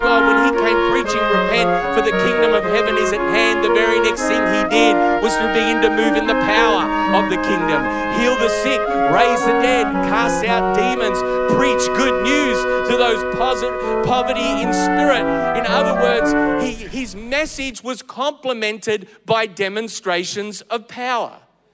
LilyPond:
<<
  \new Staff \with { instrumentName = "flute" } { \time 4/4 \tempo 4 = 115 ais'4 cis''4 dis''4 f''8 fis''8 | dis''2 cis''2 | dis''4 f''4 g''2 | gis''4 ais''4 gis''2 |
dis''4 f''4 fis''4 gis''4 | fis''4 dis''2.~ | dis''2. e''4 | fis''4 e''4 d''4. c''8 | }
  \new Staff \with { instrumentName = "oboe" } { \time 4/4 f'4 ais'4 c''4 cis''4~ | cis''4 c''4 gis'4 ais'4 | gis'4 ais'2. | c''4 cis''4 c''8 ais'8 c''4~ |
c''4 cis''2 b'4 | ais'4 b'2.~ | b'1 | a'4 g'4 a'8 g'8 fis'4 | }
  \new Staff \with { instrumentName = "clarinet" } { \time 4/4 cis'4 f'4 gis'2 | ais'4 gis'8 fis'8 f'2 | dis'4 f'4 dis'2~ | dis'1 |
gis'2 cis'2 | fis'1~ | fis'2. b8 cis'8 | d'4 cis'8 b8 a4 d'4 | }
  \new Staff \with { instrumentName = "bassoon" } { \time 4/4 ais2 gis8 fis8 f8 cis8 | fis8 dis8 gis4 cis4 ais4 | c'4 d'4 dis'4. d'8 | c'8 ais8 gis8 g8 gis2~ |
gis4 cis'8 b8 ais8 gis8 fis8 f8 | fis4 b2.~ | b2~ b8 a8 gis4 | fis4 e4 fis4 d4 | }
>>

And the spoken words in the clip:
God, when he came preaching, repent for the kingdom of heaven is at hand, the very next thing he did was to begin to move in the power of the kingdom, heal the sick, raise the dead, cast out demons, preach good news to those poverty in spirit. In other words, he, he's his message was complemented by demonstrations of power.